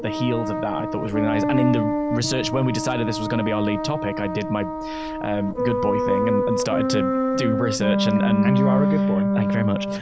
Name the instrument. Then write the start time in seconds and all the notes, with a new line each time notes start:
bassoon
0.00 D#4
1.11 D4
2.21 D#4
5.54 B3
6.68 C4
7.78 G3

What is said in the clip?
the heels of that, I thought was really nice. And in the research, when we decided this was going to be our lead topic, I did my um, good boy thing and, and started to do research and, and, And you are a good boy. thank you very much.